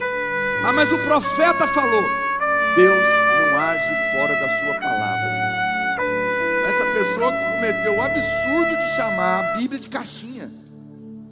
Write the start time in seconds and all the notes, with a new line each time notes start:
0.00 B4
1.23 C#5
2.40 D5
3.59 E5
4.81 F#5
5.98 B4
7.21 E5